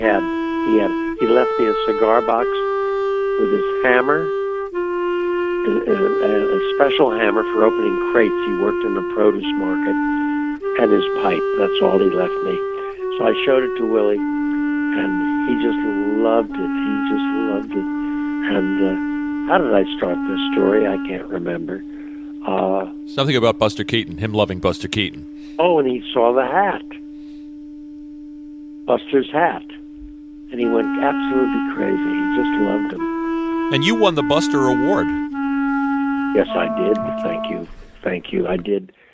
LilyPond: \new Staff \with { instrumentName = "clarinet" } { \time 4/4 \tempo 4 = 51 e'4 a'4 g'2 | f'4 g'4 f'2 | d'4 g'2 fis'4 | d'2 cis'4 d'4~ |
d'4 cis'4 d'2~ | d'1~ | d'2 cis'4 d'4 | e'4 d'4 cis'4 a4 | }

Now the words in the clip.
had. He had he left me a cigar box with his hammer, a, a, special hammer for opening crates. He worked in the produce market and his pipe. That's all he left me. So I showed it to Willie, and he just loved it. He just loved it. And uh, how did I start this story? I can't remember. Uh, Something about Buster Keaton, him loving Buster Keaton. oh, and he saw the hat, Buster's hat, and he went absolutely crazy. He just loved him. And you won the Buster Award. Yes, I did. Thank you. Thank you. I did.